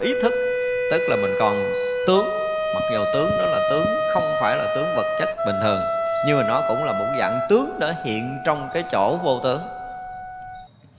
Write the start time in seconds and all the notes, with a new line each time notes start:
0.00 B4
2.12 D#5
5.36 E5
7.50 F#5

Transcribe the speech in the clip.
ý thức. Tức là mình còn tướng mặc dầu tướng đó là tướng, không phải là tướng vật chất bình thường, nhưng mà nó cũng là một dạng tướng đã hiện trong cái chỗ vô tướng.